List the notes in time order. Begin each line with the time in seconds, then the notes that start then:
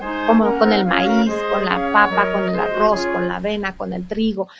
0.00 G#3 D#4 C5 G#5
0.39 A#3 C#4 A#4 F#5
0.62 C4 D#4
0.84 C#4 F4 G#4 F5
1.02 F#4 A#4
1.25 G#3 G#4 C5 D#5
1.68 C#4 C#5 F5
1.89 F#5
2.09 F#3 A#4 D#5
2.51 G#3 G#4 C5
2.71 F#4
2.88 C#3 F4 G#4 C#5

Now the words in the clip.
como con el maíz, con la papa, con el arroz, con la avena, con el trigo.